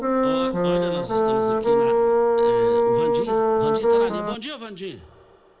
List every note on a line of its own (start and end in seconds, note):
0.00 0.52 C4
0.52 1.06 F3
1.08 1.62 A3
1.63 3.25 A#3
3.25 3.79 A3
3.82 4.08 A#3
4.08 4.35 G#3